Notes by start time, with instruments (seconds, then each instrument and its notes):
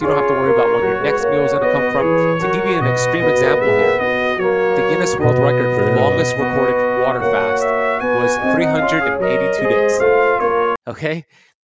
0.00 tuba C#4, trombone F4, horn G#4, trumpet C#5
0.41 tuba A#3, horn A#4
0.81 tuba F#3, trombone F#4
0.99 tuba G#3, horn B4
1.19 tuba A#3, horn C#5
1.60 tuba B3, trumpet D#5
1.80 horn B4
1.96 tuba E3, trombone G#4, trumpet C#5
2.39 tuba F#3, trombone F#4, horn A#4
2.80 tuba B2, horn B4, trumpet D#5
3.19 trombone B3, tuba B3, horn F#4
3.41 tuba A#3
3.60 tuba G#3, horn G#4, trumpet E5
3.78 tuba A#3
3.99 tuba B3, horn F#4, trumpet D#5
4.37 tuba F#3, trombone A#3, trumpet C#5
5.20 tuba B2, trombone B3, trumpet D#5
6.39 tuba B3, trombone F#4, horn B4
7.18 tuba A#3, horn C#5, trumpet F#5
7.61 trumpet E5
8.00 tuba B3, horn B4, trumpet G#5
8.38 tuba C4, horn D#5
8.59 trombone D#4, trumpet F#5
8.76 tuba C#4, trombone F4, trumpet F5
9.00 trombone G#4, horn C#5
9.18 tuba F#3, trombone A#4, trumpet D#5
9.57 tuba G#3, trombone G#4, horn C5
9.99 tuba A3, trombone F4, trumpet F5
10.39 tuba A#3, horn A#4, trumpet C#5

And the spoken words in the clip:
You don't have to worry about when your next meal is going to come from. To give you an extreme example here, the Guinness World Record for the longest recorded water fast was 382 days. Okay?